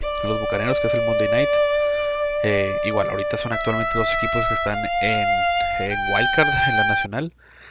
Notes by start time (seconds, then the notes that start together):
0.02 D5
3.51 E5
4.72 F5
5.89 G5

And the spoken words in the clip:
los Bucaneros, que es el Monday Night. Eh, igual, ahorita son actualmente dos equipos que están en, en Wildcard, en la Nacional.